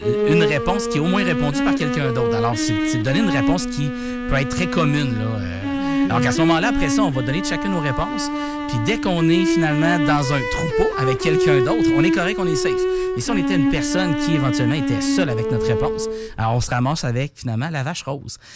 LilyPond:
\new Staff \with { instrumentName = "viola" } { \time 4/4 \tempo 4 = 118 gis4 ais4 b4 cis'8 b8 | ais4 dis'4 cis'4 b4~ | b2. cis'4 | b8 e'8 cis'4 d'2~ |
d'2 e'4 d'4 | b'4 a'8 g'8 fis'4 e'4 | fis'2 cis'4 d'4~ | d'4 cis'4 a2 | }